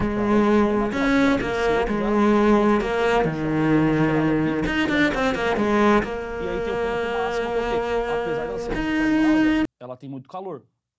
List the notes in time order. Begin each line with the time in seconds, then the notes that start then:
0.00 G#3
0.92 C#4
1.40 A#3
1.88 G#3
2.80 A#3
3.24 D#3
4.65 D#4
4.89 D4
5.14 C4
5.34 A#3
5.56 G#3
6.03 A#3
8.74 D#4